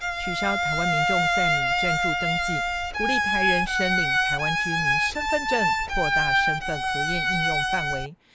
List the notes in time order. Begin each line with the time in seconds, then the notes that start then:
0.00 F5
2.94 G#5
3.66 F#5
4.39 G#5
5.14 A5
5.89 G5
6.60 F#5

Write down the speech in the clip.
取消台湾民众在闽暂住登记，鼓励台人申领台湾居民身份证，扩大身份核验应用范围，